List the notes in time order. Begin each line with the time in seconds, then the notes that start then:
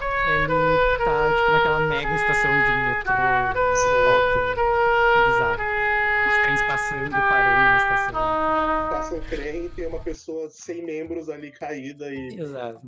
0.00 C#5
0.48 B4
0.98 A#4
2.02 G#4
3.05 F#4
3.55 B4
4.56 A#4
5.57 G#4
7.11 G4
8.12 D#4